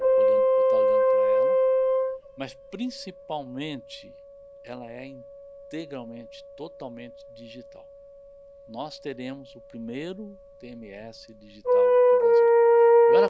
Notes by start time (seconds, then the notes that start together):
0.00 C5
2.21 C#5
11.65 B4
12.20 A#4